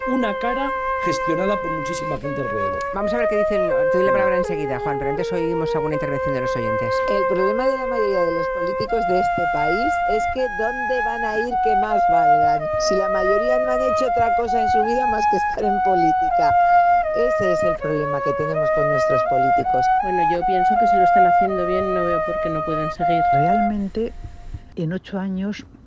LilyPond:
\new Staff \with { instrumentName = "flute" } { \time 4/4 \tempo 4 = 81 c''2. cis''4 | dis''4 c''4 gis'4 ais'4 | c''1 | f''2 gis''4. fis''8 |
f''4 dis''2 f''8 fis''8 | gis''4 fis''4 f''4 dis''4 | cis''4 dis''4 f''8 fis''8 gis''8 fis''8 | f''4 dis''2 f''4 | }